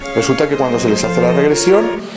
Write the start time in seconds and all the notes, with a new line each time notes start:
0.00 C#4 G#4 C#5 F5
0.50 G#3 C5 D#5
0.74 F#3
0.99 F3 A4 F5
1.26 D#5
1.48 A#3 F4 A#4 C#5